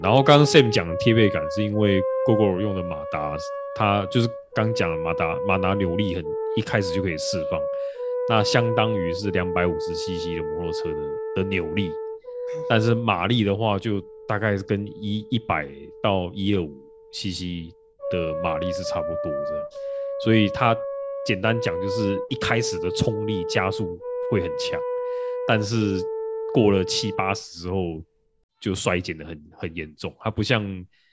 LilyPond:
\new Staff \with { instrumentName = "horn" } { \time 4/4 \tempo 4 = 70 gis'4 cis''4 c''4 cis''4~ | cis''4~ cis''16 b'2 a'8 b'16~ | b'16 cis''4 b'4. a'4~ a'16~ | a'2~ a'16 b'4 a'8.~ |
a'1~ | a'4 cis''4 d''4 cis''4~ | cis''4 b'4 a'2 | b'2 a'2 | }